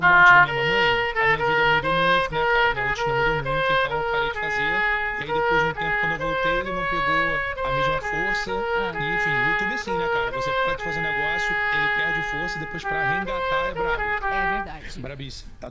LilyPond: \new Staff \with { instrumentName = "oboe" } { \time 4/4 \tempo 4 = 131 f'4 ais'4. a'8 ais'4 | c''4 ais'4 gis'8 ais'4 c''8~ | c''8 ais'4 gis'2 ais'8~ | ais'8 gis'4 c''4 cis''4.~ |
cis''8 c''4 gis'4 ais'4 gis'8~ | gis'4. ais'4 c''4 gis'8~ | gis'1 | g'4 c''4 ais'8 gis'8 g'4 | }